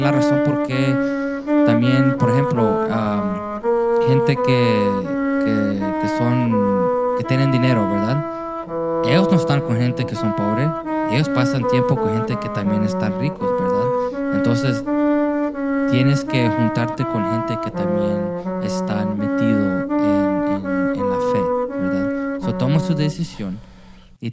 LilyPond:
\new Staff \with { instrumentName = "bassoon" } { \time 4/4 \tempo 4 = 83 d'4 cis'4 d'8 cis'8 b8 a8 | gis4 ais4 b4 cis'4 | dis'4 b4 e'2 | e2 e'4 dis'8 cis'8 |
b8 a8 gis8 fis4 b4 cis'8~ | cis'8 d'4 cis'4 dis'4 e'8~ | e'8 f4 fis4 cis'4 d'8~ | d'8 cis'8 b4 cis'4 fis4 | }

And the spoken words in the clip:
la razón por qué también, por ejemplo, um, gente que, que, que son, que tienen dinero, ¿verdad? Ellos no están con gente que son pobres, ellos pasan tiempo con gente que también están ricos, ¿verdad? Entonces, tienes que juntarte con gente que también están metido en, en, la fe, ¿verdad? So, toma su decisión y